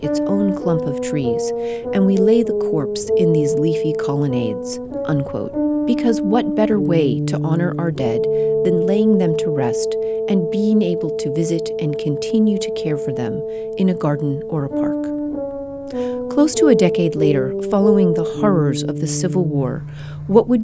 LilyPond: \new Staff \with { instrumentName = "tuba" } { \time 4/4 \tempo 4 = 98 d'4 b4 ais4 b8 a8 | gis4 a2 b4 | cis'4 d'2 d4~ | d4 a2.~ |
a1~ | a1 | d'4 cis'4 b4 a4 | g4 a4 d2 | }